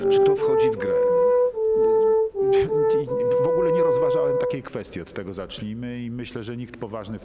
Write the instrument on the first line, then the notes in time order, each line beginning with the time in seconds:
horn
0.00 G4
0.37 A4
0.76 B4
1.53 A4
2.34 G4
2.67 A4
3.07 B4